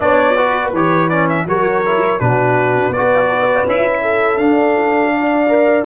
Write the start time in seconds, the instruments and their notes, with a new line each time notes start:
0.00 tuba B3, trombone D4, horn C#5, trumpet D5
0.36 trombone F#4, horn B4
0.72 tuba E3, trombone G4, trumpet C#5
1.09 trombone C#4, trumpet D5
1.29 trumpet E5
1.45 tuba F#3, trombone F#4, horn A#4, trumpet C#5
1.85 trombone E4
2.19 tuba B2, trombone D4, horn F#4, trumpet B4
2.89 tuba B3, trumpet D5
2.95 trombone F#4, horn B4
3.65 tuba C#4, trombone E4, trumpet E5
4.01 horn A4
4.37 tuba D4, trombone D4, trumpet F5
5.14 horn D5
5.48 trombone A#4